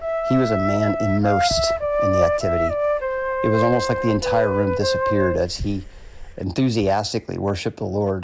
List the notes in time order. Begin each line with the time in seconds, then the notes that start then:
0.00 E5
1.22 F5
1.48 E5
1.79 D5
2.39 E5
2.69 D5
3.00 C5
4.21 B4
4.80 C5